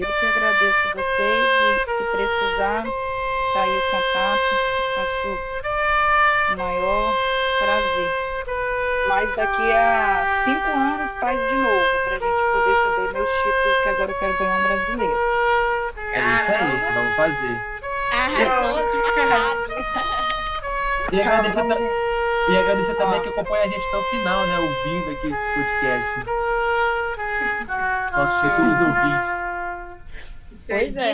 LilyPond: \new Staff \with { instrumentName = "oboe" } { \time 4/4 \tempo 4 = 64 d''4 c''4 ais'4 c''4~ | c''2 d''4 c''4~ | c''4 b'4 g'2 | c''4 ais'4 c''4 cis''4 |
ais'4 gis'2 cis''8 c''8 | ais'4 dis''4 cis''8 gis'8 ais'4~ | ais'4 c''2 gis'4 | ais'4 gis'8 fis'8 f'2 | }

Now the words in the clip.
Eu que agradeço vocês e se precisar, tá aí o contato. Faço o maior prazer. Mas daqui a cinco anos faz de novo, para a gente poder saber meus títulos, que agora eu quero ganhar um brasileiro. É isso aí, vamos fazer. Arrasou, marcado. E agradecer, tá e agradecer também ah. que acompanha a gente até o final, né? Ouvindo aqui esse podcast. nossos futuros ouvintes. Isso. Pois é.